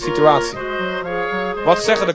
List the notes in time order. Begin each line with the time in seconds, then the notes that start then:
0.00 A#3 F4 A#4 C#5
0.51 G#3 F#4 C5 D#5
0.78 F#3
1.01 F3 G#4 C#5 F5
1.31 F#3
1.55 G#3 C5 D#5
1.83 A#3 C#5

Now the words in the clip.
situatie? Wat zeggen de